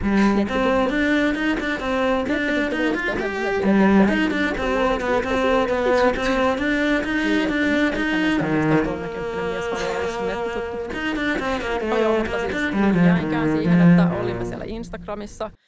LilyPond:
\new Staff \with { instrumentName = "cello" } { \time 4/4 \tempo 4 = 132 g4 c'4 d'4 dis'8 d'8 | c'4 d'4 dis'8 f'8 g'4 | g4 dis'8 d'8 c'4 b8 c'8~ | c'8 b4 c'4 d'4 dis'8~ |
dis'8 d'4 dis'4 dis4 ais8~ | ais1 | dis'8 d'8 c'8 ais8 a4 ais8 d'8 | g8 f8 dis4 f4 ais,4 | }